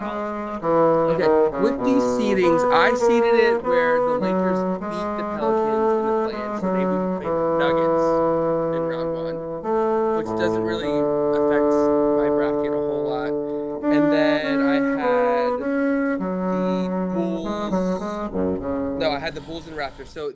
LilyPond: \new Staff \with { instrumentName = "bassoon" } { \time 4/4 \tempo 4 = 100 gis4 e4 dis8 cis8 b,4 | b4 ais4 b4 fis4 | gis4 a4. gis8 fis4 | e1 |
a4 a,4 d2~ | d2. d'4 | cis'4 b4 cis'4 fis4~ | fis4 gis8 fis8 gis8 fis,8 cis4 | }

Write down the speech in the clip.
I'll like. Okay, with these seedings, I seeded it where the Lakers beat the Pelicans in the play-in, so they would be playing the Nuggets in round one, which doesn't really affect my bracket a whole lot. And then I had the Bulls. No, I had the Bulls and Raptors. So